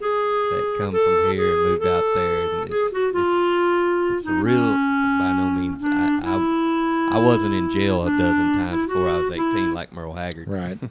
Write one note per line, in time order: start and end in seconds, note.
0.01 0.89 G#4
0.91 1.35 A4
1.35 1.78 G#4
1.78 2.67 A4
2.68 2.91 G#4
2.91 3.12 F#4
3.12 4.22 F4
4.22 4.43 D#4
4.43 5.77 C#4
5.79 6.22 D4
6.22 8.00 E4
8.02 8.69 D4
8.69 8.87 E4
8.87 9.31 F#4
9.35 9.77 E4